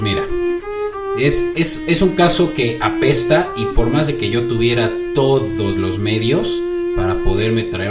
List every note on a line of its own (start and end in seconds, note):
0.00 0.28 G4
0.28 0.60 F4
0.61 0.92 G#4
0.92 1.23 G4
1.23 1.55 F4
1.56 2.82 D#4
2.82 3.13 E4
3.13 3.44 F4
3.44 3.76 G4
3.77 4.08 E4
4.08 5.34 F4
5.36 5.99 E4
6.00 7.87 F4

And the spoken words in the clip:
mira, es, es, es un caso que apesta y por más de que yo tuviera todos los medios para poderme traer